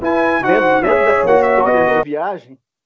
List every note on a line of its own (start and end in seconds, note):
0.00 0.41 E4
0.00 0.42 E4
0.00 0.41 B4
0.00 0.44 G#5
0.41 0.82 D#4
0.41 0.83 F#4
0.41 0.84 C5
0.41 0.82 F#5
0.82 1.24 C#4
0.82 1.28 G#4
0.82 1.65 C#5
0.82 1.23 E5
1.24 1.65 A#3
1.24 2.03 F#4
1.24 1.42 F#5
1.42 1.62 E5
1.65 2.03 B3
1.65 1.86 B4
1.65 2.03 D#5
1.87 2.03 A#4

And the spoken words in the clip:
Dentro, dentro dessas histórias de viagem,